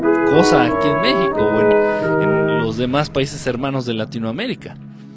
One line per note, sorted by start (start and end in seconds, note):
0.00 0.33 E4
0.00 0.67 G#4
0.00 0.34 G#4
0.00 0.66 B4
0.34 0.69 D#4
0.34 0.66 F#4
0.66 1.34 C#4
0.66 1.30 E4
0.66 1.00 A#4
0.66 1.33 C#5
1.02 1.34 G4
1.30 2.00 G#3
1.30 2.64 D#4
1.30 2.01 G#4
1.36 2.02 B4
2.01 2.67 D#3
2.01 2.67 G4
2.01 2.69 A#4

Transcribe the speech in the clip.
cosa aquí en México o en, en los demás países hermanos de Latinoamérica.